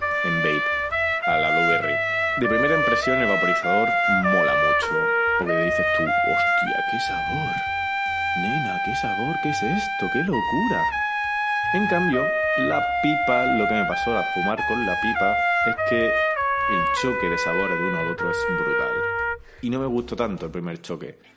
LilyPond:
\new Staff \with { instrumentName = "trumpet" } { \time 4/4 \tempo 4 = 99 d''4. e''8 f''4 e''4 | d''4 e''4 f''4 d''4 | ais'4 dis''4 f''4 g''4~ | g''1~ |
g''4 ais''4 gis''2 | dis''4 f''2 g''4 | gis''4 f''4 dis''4 cis''4 | b'2 ais'2 | }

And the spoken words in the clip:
en vape a la Blueberry. De primera impresión, el vaporizador mola mucho. Porque dices tú, hostia, qué sabor. Nena, qué sabor, qué es esto, qué locura. En cambio, la pipa, lo que me pasó al fumar con la pipa es que el choque de sabores de uno al otro es brutal. Y no me gustó tanto el primer choque,